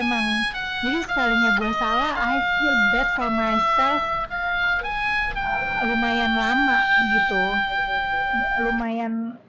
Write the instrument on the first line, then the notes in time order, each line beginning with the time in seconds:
oboe
0.00 G#5
0.53 F#5
1.08 F5
1.60 D#5
2.15 F5
3.20 E5
4.30 F5
4.83 G#5
5.35 G5